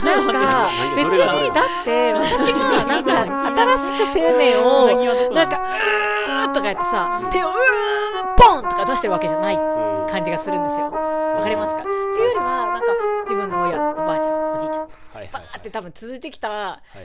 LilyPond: \new Staff \with { instrumentName = "trombone" } { \time 4/4 \tempo 4 = 129 g'4 f'2. | dis'4 cis'4. c'8 cis'4~ | cis'4 b2~ b8 fis'8~ | fis'8 gis'4 cis'4 f'4 fis'8~ |
fis'8 gis'4 fis'4 f'4 dis'8~ | dis'2~ dis'8 d'4 dis'8~ | dis'4. g'4 f'4 ais'8 | gis'8 g'8 f'8 d'8 dis'2 | }